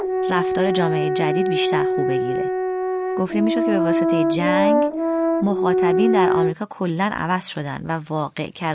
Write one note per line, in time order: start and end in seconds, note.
0.00 3.27 F#4
3.29 4.38 E4
4.38 4.90 D4
4.90 5.45 E4
5.46 6.53 F#4